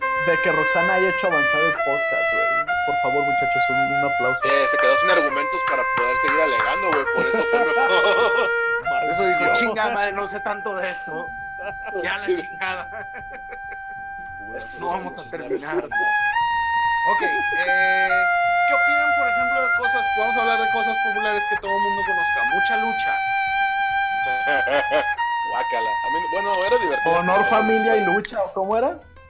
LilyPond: \new Staff \with { instrumentName = "trumpet" } { \time 4/4 \tempo 4 = 68 c''4. d''8 e''4 f''4~ | f''4 d''4 c''2 | ais'2 f''4 g''4~ | g''1~ |
g''2 gis''8 ais''4 gis''8 | g''8 f''2 g''4. | gis''8 ais''8 gis''8 g''2~ g''8 | gis''8 ais''2 gis''8 g''4 | }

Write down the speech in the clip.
de que Roxana haya hecho avanzar el podcast, güey. Por favor, muchachos, un, un aplauso. Que se quedó sin argumentos para poder seguir alegando, güey. Por eso fue mejor. Eso dijo, Maldición. chinga madre, no sé tanto de esto. Ya la chingada. Pura- No vamos a terminar. Ok, eh, ¿qué opinan, por ejemplo, de cosas? Vamos a hablar de cosas populares que todo el mundo conozca. Mucha lucha. Guácala. A mí, bueno, era divertido. Honor, familia y lucha, ¿o cómo era?